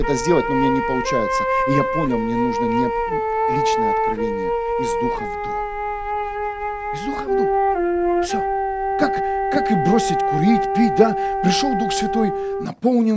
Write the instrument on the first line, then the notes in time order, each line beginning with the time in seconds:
flute
0.02 A#4
1.04 C5
2.09 A#4
3.10 A4
4.17 A#4
5.17 G#4
7.26 G4
7.74 F4
8.28 G4